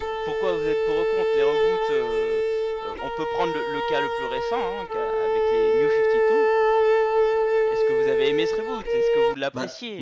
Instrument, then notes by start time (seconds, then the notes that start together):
violin
0.00 A4
2.97 A#4
4.88 A4
8.85 A#4